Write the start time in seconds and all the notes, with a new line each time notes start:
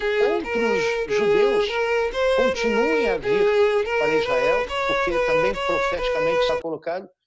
0.00 G#4
0.44 A#4
1.08 G#4
1.68 A#4
2.12 C5
2.54 A#4
3.22 G#4
3.85 A#4
4.24 B4
4.68 C#5
5.10 B4
5.53 C#5
5.97 B4